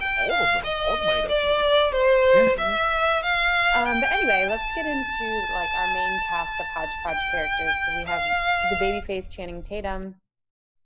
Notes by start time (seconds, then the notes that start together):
0.00 G5
0.29 F5
0.64 D#5
1.28 D5
1.92 C5
2.57 E5
3.22 F5
3.85 G5
4.49 A5
7.07 G5
8.06 F5